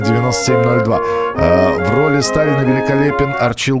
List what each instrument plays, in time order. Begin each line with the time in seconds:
0.00 tuba C#4, trombone C#4, horn G#4, trumpet F5
0.25 horn A#4
0.45 tuba A3, trombone C4, horn C5
0.90 tuba A#3, trombone F4, horn A#4, trumpet C#5
1.32 tuba C4, trombone D#4, horn G#4, trumpet D#5
1.76 tuba C#4, trombone C#4, trumpet F5
2.20 tuba G#3, trombone C4, trumpet D#5
2.42 tuba A#3, trombone C#4
2.64 tuba C4, trombone D#4, trumpet G#5
3.07 tuba C#4, trombone F4, trumpet F5
3.29 trombone F#4, horn C#5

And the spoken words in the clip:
9702. А, в роли Сталина великолепен Арчил